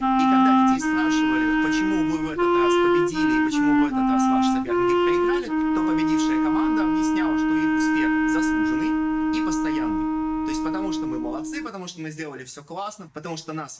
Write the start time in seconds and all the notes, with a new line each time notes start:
0.00 C4
0.78 D#4
2.36 F4
3.11 D#4
3.50 D4
3.88 C4
4.65 F4
5.44 D#4